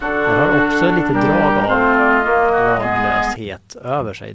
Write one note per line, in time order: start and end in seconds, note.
0.00 1.10 D3
0.00 1.66 D4
0.00 1.11 F#4
0.00 1.12 A4
1.12 1.69 G3
1.12 1.67 G4
1.12 1.68 A#4
1.66 2.25 A3
1.66 2.22 C4
1.66 2.51 F4
1.66 1.96 C5
1.97 2.09 D5
2.09 3.35 D#5
2.23 2.79 A#3
2.23 2.77 A#3
2.52 2.80 F#4
2.77 3.33 G#3
2.77 3.36 B3
2.77 3.36 G#4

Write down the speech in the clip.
det har också lite drag av laglöshet över sig.